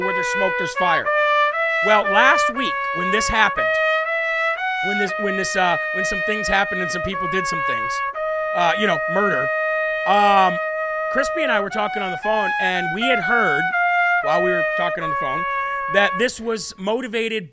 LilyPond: \new Staff \with { instrumentName = "trumpet" } { \time 4/4 \tempo 4 = 118 b'4. cis''8 d''4 e''4 | d''4 cis''2 dis''4 | e''4 fis''4 dis''2~ | dis''2 cis''2 |
dis''1~ | dis''2. fis''4 | gis''4 fis''8 f''8 fis''4 f''4 | dis''4. cis''2~ cis''8 | }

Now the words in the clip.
Where there's smoke, there's fire. Well, last week when this happened, when this when this uh, when some things happened and some people did some things, uh, you know, murder. Um, Crispy and I were talking on the phone, and we had heard while we were talking on the phone that this was motivated